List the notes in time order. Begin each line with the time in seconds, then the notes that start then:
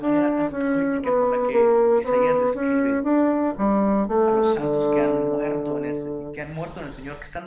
0.00 D4
0.50 C#4
1.03 B3
1.51 A#3
2.03 B3
2.54 C#4
3.03 D4
3.58 G3
4.07 A3
4.56 D3